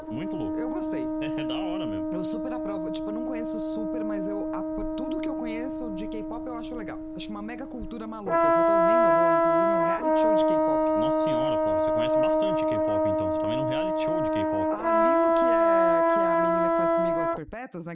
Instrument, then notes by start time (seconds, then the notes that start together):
trombone
0.00 D#4
8.28 E4
10.00 D#4
14.79 E4